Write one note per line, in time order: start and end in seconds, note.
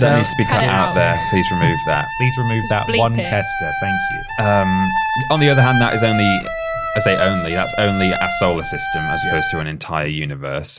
0.00 3.21 A5
3.22 4.28 G5
4.28 5.35 A5
5.35 5.89 G5
5.89 6.42 F5
6.44 7.49 E5
7.49 8.56 F5
8.60 9.64 G5